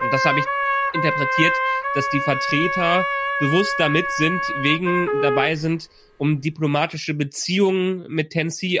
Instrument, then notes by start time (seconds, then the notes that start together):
trumpet
0.00 C5
0.45 C#5
0.93 C5
1.82 C#5
4.84 C5
5.06 G#4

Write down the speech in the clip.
Und das habe ich interpretiert, dass die Vertreter bewusst damit sind, wegen dabei sind, um diplomatische Beziehungen mit Tennessee